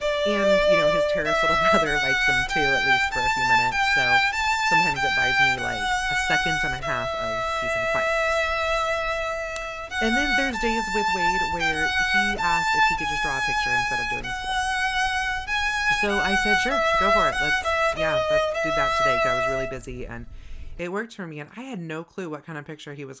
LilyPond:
\new Staff \with { instrumentName = "violin" } { \time 4/4 \tempo 4 = 97 d''2 e''4 fis''4 | g''4 a''4 g''4 a''4 | g''4 fis''2 e''4~ | e''1 |
fis''4 a''4.~ a''16 g''16 fis''4 | a''4 gis''2 fis''4~ | fis''4 gis''4 fis''4 e''4 | fis''8 e''8 dis''4 e''2 | }